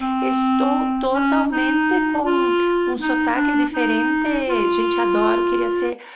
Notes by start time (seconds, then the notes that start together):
0.00 C4
1.10 C#4
1.48 D#4
2.22 F4
2.98 D#4
3.32 D4
3.70 D#4
4.46 F4